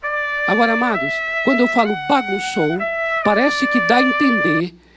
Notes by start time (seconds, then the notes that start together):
0.03 D5
0.93 E5
1.85 F#5
2.79 E5
3.23 D5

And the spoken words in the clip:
Agora, amados, quando eu falo bagunçou, parece que dá a entender